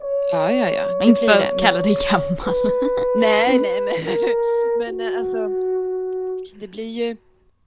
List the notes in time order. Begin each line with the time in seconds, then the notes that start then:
0.00 C#5
2.43 B4
4.04 A#4
4.87 F#4